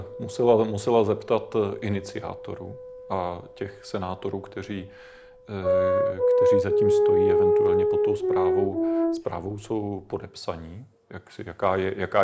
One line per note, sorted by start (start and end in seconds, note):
0.00 5.62 B4
5.62 6.13 C#5
6.17 6.66 B4
6.66 8.20 G#4
8.20 8.71 F#4
8.72 9.23 E4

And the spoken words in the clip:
musela, musela zeptat iniciátorů a těch senátorů, kteří, eh, kteří zatím stojí, eventuálně pod tou zprávou, zprávou jsou podepsaní, jak, jaká, je, jaká